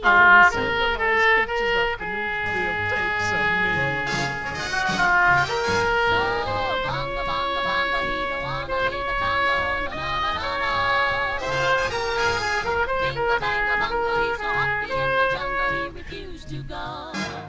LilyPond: \new Staff \with { instrumentName = "oboe" } { \time 4/4 \tempo 4 = 121 f'4 ais'4 a'4 ais'4 | gis'1~ | gis'4. fis'8 f'4 ais'4~ | ais'4 c''4 cis''2~ |
cis''4. c''8 cis''2 | dis''4 cis''2 c''4 | ais'4 gis'8 ais'8 c''8 ais'8 gis'4 | ais'4 gis'4 c''4 cis''4 | }